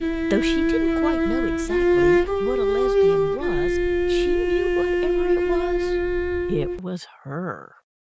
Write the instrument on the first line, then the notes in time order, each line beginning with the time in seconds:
viola
0.01 E4
1.69 F4
2.26 G4
3.40 F4